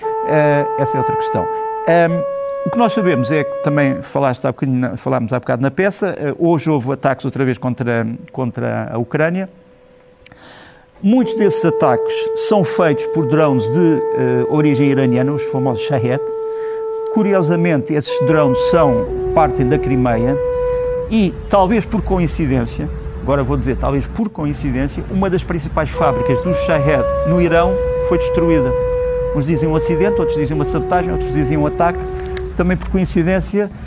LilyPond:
\new Staff \with { instrumentName = "horn" } { \time 4/4 \tempo 4 = 59 a'2 cis''2 | b'1~ | b'2. a'4~ | a'1~ |
a'4.~ a'16 b'4 fis'4 b'16~ | b'8. a'2.~ a'16~ | a'4. b'8 cis''4 b'4~ | b'4 ais'4 fis'2 | }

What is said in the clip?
Uh, essa é outra questão. Um, o que nós sabemos é que também falaste há falámos há bocado na peça, uh, hoje houve ataques outra vez contra, contra a Ucrânia, Muitos desses ataques são feitos por drones de uh, origem iraniana, os famosos Shahed. Curiosamente, esses drones são, partem da Crimeia e, talvez por coincidência, agora vou dizer, talvez por coincidência, uma das principais fábricas dos Shahed no Irão foi destruída. Uns dizem um acidente, outros dizem uma sabotagem, outros dizem um ataque. Também por coincidência,